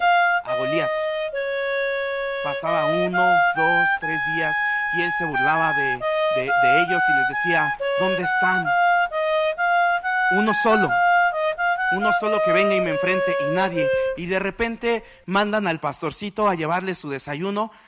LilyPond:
\new Staff \with { instrumentName = "clarinet" } { \time 4/4 \tempo 4 = 135 f''4 dis''2 cis''4~ | cis''2 dis''4 f''4 | g''4 gis''2. | g''8 gis''4 dis''4 f''4 fis''8~ |
fis''8 gis''4 cis''4 fis''4 f''8~ | f''8 dis''4 f''4 fis''4 gis''8 | fis''8 f''4 dis''8 f''8 fis''8 f''8 dis''8~ | dis''4 cis''2 c''4 | }